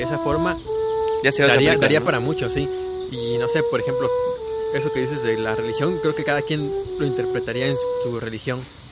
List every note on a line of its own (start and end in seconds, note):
0.00 0.62 E4
0.65 1.27 A4
1.28 1.86 G#4
1.86 3.11 F#4
3.13 3.76 A#4
3.76 4.37 B4
4.37 6.55 A4
6.57 6.84 G4
6.84 7.47 F#4
7.51 8.13 B4